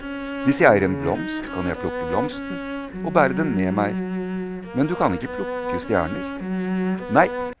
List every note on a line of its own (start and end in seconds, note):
0.00 0.58 C#4
0.58 1.15 C#3
1.15 1.44 D#4
1.46 1.74 C#4
1.74 2.31 B3
2.31 2.89 C#4
2.92 4.63 F#3
4.63 5.21 A#3
5.25 5.82 B3
5.82 6.40 C#4
6.40 6.98 F#3
6.98 7.53 B3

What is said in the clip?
Hvis jeg eier en blomst, kan jeg plukke blomsten og bære den med meg. Men du kan ikke plukke stjerner. Nei,